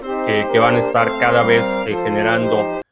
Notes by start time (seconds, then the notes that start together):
0.00 C4 D#4 G4 C5
0.47 A#3 D4
0.94 A3 C4 C5 F5
1.39 G3 A#4
1.88 F3 F4 A4 C5
2.36 D#4 G4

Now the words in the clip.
eh, que van a estar cada vez eh, generando